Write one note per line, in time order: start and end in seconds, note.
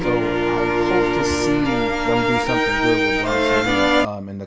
0.00 1.63 A#2
0.00 2.45 D4
0.00 1.64 F4
0.00 1.62 A#4
1.64 2.46 A#3
1.64 3.24 A#4
1.64 2.46 F5
2.46 3.27 D#4
2.46 3.67 D#4
2.46 3.26 G5
3.24 3.65 A3
3.24 3.64 C5
3.24 4.05 F5
3.65 4.05 B3
3.65 4.05 D4
3.65 4.05 D5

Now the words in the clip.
So I hope to see them do something good with Bronson Reed um, in the